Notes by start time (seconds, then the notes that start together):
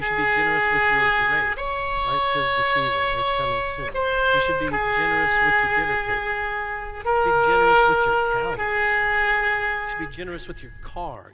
0.00 G#4
1.57 C#5
3.94 C5
4.71 G#4
7.04 A#4
8.57 G#4